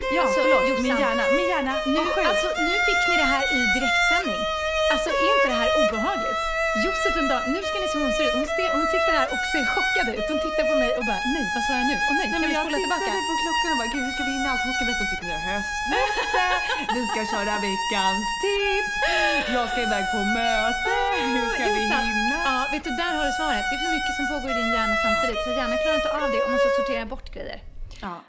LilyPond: \new Staff \with { instrumentName = "violin" } { \time 4/4 \tempo 4 = 71 c''4 cis''4 dis''4 f''4 | fis''8 f''8 dis''4 cis''8 dis''8 e''4~ | e''4 dis''4 e''4 fis''4 | dis''4 gis''2 ais''4~ |
ais''8 fis''4. gis''2 | ais''2 gis''4 fis''4~ | fis''4 gis''2 fis''4~ | fis''4 e''4 dis''4 cis''4 | }